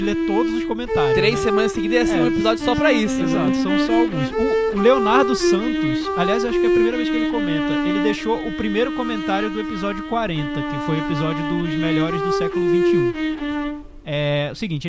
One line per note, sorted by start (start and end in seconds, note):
0.00 0.85 E4
0.87 1.30 A4
1.31 1.74 G4
1.74 2.59 E4
2.59 3.03 D4
3.04 3.67 C4
3.67 3.88 D4
3.88 4.09 E4
4.12 4.31 C4
4.31 4.74 A4
4.76 5.40 G4
5.40 5.58 F4
5.58 6.02 D#4
6.04 6.47 G4
6.50 6.91 F4
6.91 7.32 D#4
7.32 8.16 D4
8.16 10.32 D#4
10.37 11.63 D4
11.63 12.07 D#4
12.08 12.51 G4
12.52 13.13 F4
13.13 13.35 D#4
13.39 13.82 D4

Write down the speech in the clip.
ler todos os comentários. Três né? semanas seguidas ia ser é, um episódio só para isso. Né? Exato, né? são só alguns. O, o, Leonardo Santos, aliás, acho que é a primeira vez que ele comenta. Ele deixou o primeiro comentário do episódio 40, que foi o episódio dos melhores do século XXI. É o seguinte,